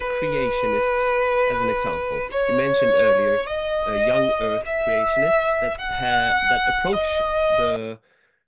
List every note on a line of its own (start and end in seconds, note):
0.00 2.29 B4
2.31 3.46 C#5
3.46 4.62 D#5
4.65 5.77 E5
5.77 6.92 F#5
6.92 7.76 D#5